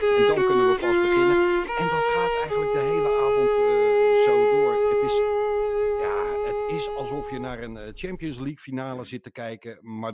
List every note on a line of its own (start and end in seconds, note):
0.00 0.36 G#4
0.36 0.78 F#4
0.81 1.65 F4
1.67 2.48 A#4
2.48 7.48 G#4